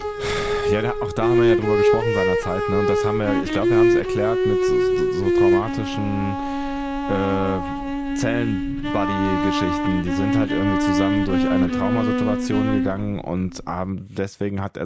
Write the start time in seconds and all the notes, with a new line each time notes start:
0.00 G#4
1.21 F4
1.62 G#4
2.01 A#4
2.41 G#4
3.24 C#4
3.45 D#4
3.61 F4
4.04 F#4
5.23 F4
5.64 C#4
8.83 D4
10.06 C#4
10.48 D4
11.28 C4
11.69 B3
12.49 C4